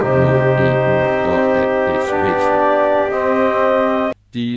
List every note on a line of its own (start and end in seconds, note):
0.00 1.03 C3
0.00 2.07 D#4
0.00 4.12 G4
0.00 2.08 C5
1.03 2.05 C4
2.05 3.08 B3
2.05 3.11 D4
2.05 3.10 D5
3.09 4.12 C4
3.09 4.12 D#5